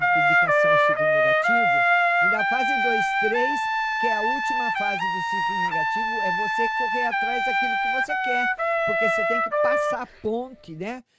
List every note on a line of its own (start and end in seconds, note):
0.00 0.47 F5
0.47 0.94 D5
0.95 1.43 D#5
1.43 2.38 F5
2.38 3.33 G5
3.33 4.75 A5
4.75 4.98 G5
4.99 5.70 A#5
5.71 7.10 A5
7.10 8.06 G5
8.08 8.56 F#5
8.57 9.51 E5
9.51 9.98 D5